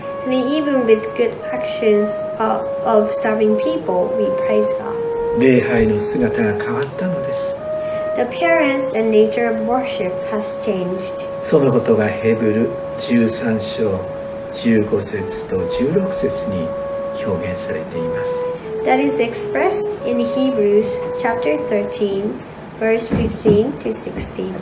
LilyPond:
\new Staff \with { instrumentName = "horn" } { \time 4/4 \tempo 4 = 87 cis''2 dis''4. cis''8~ | cis''4 c''8 ais'16 c''4~ c''16 ais'4 | gis'2 cis''4 dis''4 | c''4 cis''2.~ |
cis''1~ | cis''2 a'8 b'8 cis''4~ | cis''2 b'4 a'4 | gis'4 cis''4 b'2 | }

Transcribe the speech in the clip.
And even with good actions of, of serving people, we praise God. 礼拝の姿が変わったのです The appearance and nature of worship has changed. そのことがヘブル 13章 15節と16節に 表現されています That is expressed in Hebrews chapter 13, verse 15 to 16.